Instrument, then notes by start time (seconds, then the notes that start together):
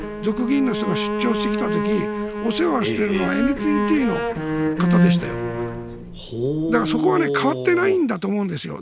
cello
0.00 G#3
3.15 C#4
3.58 G#3
3.97 A#3
4.35 D#3
4.78 F3
5.19 A#2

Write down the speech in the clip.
俗議員の人が出張してきたとき、お世話してるのは NTT の 方でしたよ。だからそこはね、変わってないんだと思うんですよ。